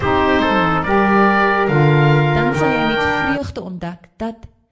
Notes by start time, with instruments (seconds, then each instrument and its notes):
0.00 double bass C4, saxophone D#4, trumpet G4, oboe C5
0.41 trumpet A4
0.83 double bass G3, saxophone G4, trumpet A#4, oboe D5
1.67 double bass D3, saxophone F4, oboe F5
2.53 double bass D#3, saxophone D#4, oboe G5
2.93 saxophone D4